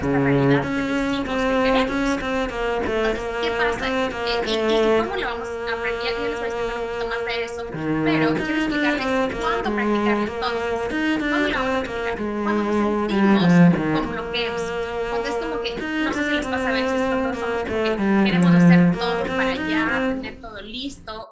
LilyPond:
\new Staff \with { instrumentName = "cello" } { \time 4/4 \tempo 4 = 95 cis4 cis'4 c'4 cis'8 c'8 | ais8 a8 ais4 c'8 ais8 a4 | ais1~ | ais16 dis4 dis'8 d'8 c'8 ais8 gis8.~ |
gis16 ais4 dis'8 d'8 c'8 ais8 gis8.~ | gis8. g8 f8 dis8 ais4.~ ais16~ | ais4 dis'8 d'8 c'4. ais8 | a8 g8 f4 ais8 c'8 dis'8 c'8 | }